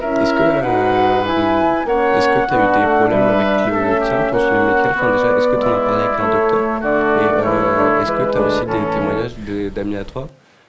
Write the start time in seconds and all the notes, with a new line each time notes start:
0.00 C#4 E4 A#4 E5
0.62 D#4 F#4 B4 F#5
1.23 E4 G#5
1.85 A#3 C#4 C#5 F#5
2.47 B3 D4 F#4
2.80 A3
3.09 G3 B4 E5
3.69 A3 C#4 A4
4.00 G4
4.32 A#3 F#4 F#5
4.94 B3 D5
5.55 G#3 E4
6.16 A3 C#5
6.80 D3 F#4 D5
7.42 E3 E4 C#5
7.75 D3
8.03 E3 G#3 B4
8.33 D2 D4
8.66 A2 E3 C#4 A4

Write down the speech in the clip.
Est-ce que, euh, est-ce que t'as eu des problèmes avec le tien, ton suivi médical? Enfin, déjà, est-ce que t'en as parlé avec un docteur? Et euh, est-ce que t'as aussi des témoignages de- d'amis à toi